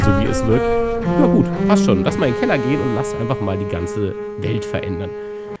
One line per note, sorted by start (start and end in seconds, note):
0.00 0.25 C#4
0.26 0.51 C4
0.51 1.03 A#3
1.03 1.55 F3
1.56 2.08 G3
2.08 5.56 G#3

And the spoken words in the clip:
so wie es wirkt. Ja, gut, passt schon. Lass mal in den Keller gehen und lass einfach mal die ganze Welt verändern.